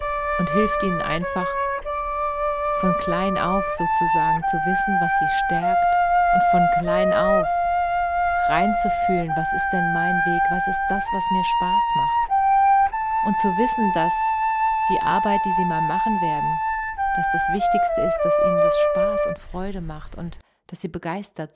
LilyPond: \new Staff \with { instrumentName = "flute" } { \time 4/4 \tempo 4 = 99 d''2 cis''4 d''4~ | d''2~ d''16 a''4 g''8.~ | g''4~ g''16 f''2 dis''8.~ | dis''16 f''2. g''8.~ |
g''2~ g''16 ais''4.~ ais''16~ | ais''16 g''4 a''2~ a''8.~ | a''1 | g''4 f''8 e''8 d''2 | }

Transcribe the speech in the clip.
und hilft ihnen einfach von klein auf sozusagen zu wissen, was sie stärkt und von klein auf reinzufühlen, was ist denn mein Weg, was ist das, was mir Spaß macht. Und zu wissen, dass die Arbeit, die sie mal machen werden, dass das Wichtigste ist, dass ihnen das Spaß und Freude macht und dass sie begeistert